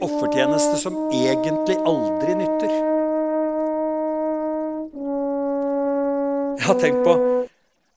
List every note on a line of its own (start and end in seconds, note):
0.00 0.83 D4
0.83 4.90 D#4
4.93 6.61 C#4
6.61 7.47 B3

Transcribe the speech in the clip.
offertjeneste som egentlig aldri nytter. Jeg har tenkt på